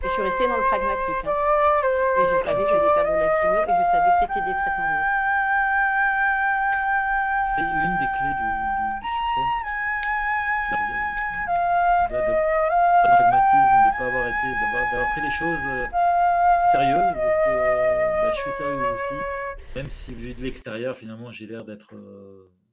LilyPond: \new Staff \with { instrumentName = "flute" } { \time 4/4 \tempo 4 = 98 c''2 d''4 c''4 | d''4 dis''4 f''4 g''4~ | g''1~ | g''2~ g''8. ais''4 gis''16~ |
gis''2~ gis''8. f''4 dis''16~ | dis''8. f''4 g''4 gis''4~ gis''16~ | gis''2 f''2 | dis''2 cis''2 | }